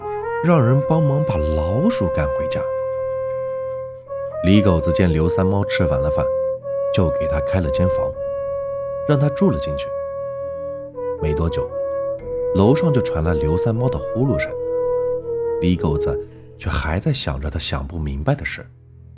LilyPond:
\new Staff \with { instrumentName = "horn" } { \time 4/4 \tempo 4 = 118 gis'8 ais'8 c''2.~ | c''1 | cis''8 dis''8 cis''8 c''8 ais'4 c''4~ | c''4 cis''2 c''4 |
cis''1~ | cis''4. b'8 a'8 b'8 cis''4 | b'2 ais'4 b'8 cis''8 | dis''8 b'4. ais'4 gis'4 | }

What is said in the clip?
让人帮忙把老鼠赶回家？李狗子见刘三猫吃完了饭。就给他开了间房，让他住了进去。没多久，楼上就传来刘三猫的呼噜声。李狗子却还在想着他想不明白的事。